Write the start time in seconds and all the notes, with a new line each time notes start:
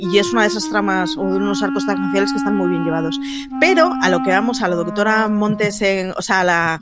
0.00 F4
0.57 D#4
1.15 C#4
3.48 C4
4.62 G#3